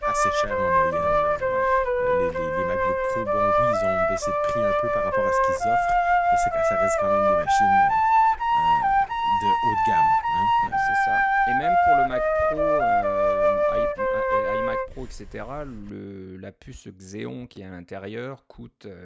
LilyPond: \new Staff \with { instrumentName = "flute" } { \time 4/4 \tempo 4 = 129 d''4 c''4 d''4 c''4 | b'4 c''2 d''4 | e''4 d''2 c''4 | f''2 e''4 d''4 |
g''4 a''4 ais''4 g''8 ais''8~ | ais''4 a''4 ais''4 g''4~ | g''4 f''4 dis''4 d''8 f''8 | d''2 c''2 | }